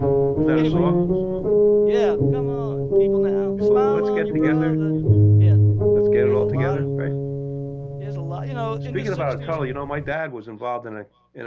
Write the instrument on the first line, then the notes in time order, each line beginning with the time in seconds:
tuba
0.00 C#3
0.35 D#3
0.73 F3
1.07 F#3
1.44 G#3
2.20 C#3
2.90 G3
3.58 G#3
4.30 D#3
5.06 G#2
5.79 G#3
6.51 C#3